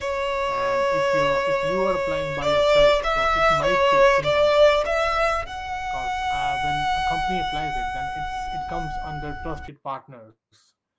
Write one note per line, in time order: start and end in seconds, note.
0.00 2.41 C#5
2.41 3.02 D5
3.03 3.61 E5
3.61 4.22 C#5
4.23 4.84 D5
4.85 5.45 E5
5.45 9.68 F#5